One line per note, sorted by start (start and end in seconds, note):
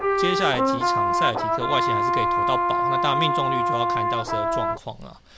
0.00 0.53 G4
0.56 0.80 C4
0.80 1.33 F4
1.38 1.60 E4
1.60 4.26 F4
4.27 4.77 E4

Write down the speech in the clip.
接下来几场塞尔提克外线还是可以投到饱，那当然命中率就要看到时的状况了。